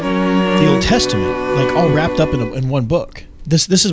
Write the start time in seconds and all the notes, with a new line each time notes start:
0.00 F#3 C#4 A#4 C#5
0.44 D4
0.63 E4
0.84 B2 D4 F#4 B4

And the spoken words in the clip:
the old testament like all wrapped up in, a, in one book this this is